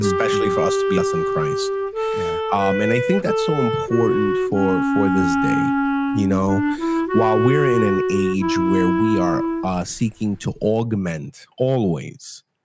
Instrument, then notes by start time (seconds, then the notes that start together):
clarinet
0.00 G4
1.92 A4
2.56 B4
3.24 A4
3.88 F#4
4.49 C#4
6.44 D4
6.77 E4
7.06 F#4
8.38 E4